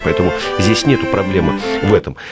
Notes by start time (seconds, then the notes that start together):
0.00 A3 A4 C5 E5
0.22 F5
0.40 B3 G4 D5 G5
0.61 F4
0.79 C4 E4 C5
1.22 G3 D4
1.44 B4
1.58 A3 C4 A4 F5
1.80 B3 D4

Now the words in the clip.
Поэтому здесь нет проблемы в этом.